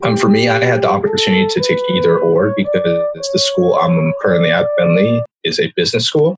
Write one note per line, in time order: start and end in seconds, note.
0.00 1.05 G4
1.05 1.56 A4
1.56 2.34 B4
2.34 2.61 C#5
2.63 3.16 D5
3.17 4.22 C#5
4.22 5.26 D5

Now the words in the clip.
Um, for me, I had the opportunity to take either or because the school I'm currently at, Bentley, is a business school.